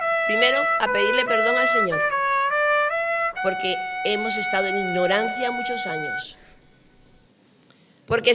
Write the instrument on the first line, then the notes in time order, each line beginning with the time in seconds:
trumpet
0.00 E5
0.85 B4
1.26 E5
1.90 D5
2.10 C#5
2.50 D5
2.90 E5
3.35 F#5